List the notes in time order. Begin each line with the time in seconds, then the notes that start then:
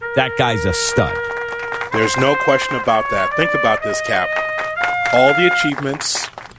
0.01 A#4
1.90 C5
2.86 C#5
3.31 D5
3.81 D#5
4.76 F5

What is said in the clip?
That guy's a stud. There's no question about that. Think about this, Cap. All the achievements,